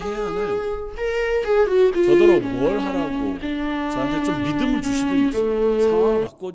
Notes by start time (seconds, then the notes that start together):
0.00 G#4
0.97 A#4
1.44 G#4
1.67 F#4
1.94 F4
2.41 C#4
3.42 D4
4.83 C#4
5.33 A3